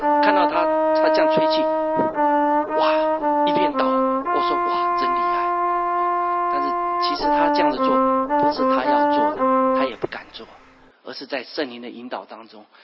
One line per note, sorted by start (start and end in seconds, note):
0.00 0.52 D4
0.52 2.13 D#4
2.13 2.67 D4
2.68 3.20 D#4
3.20 3.72 D4
3.72 4.25 C4
4.25 7.19 F4
7.21 7.75 D4
7.75 8.27 C4
8.27 8.54 D4
8.55 8.82 C4
8.82 9.36 D4
9.37 9.91 C4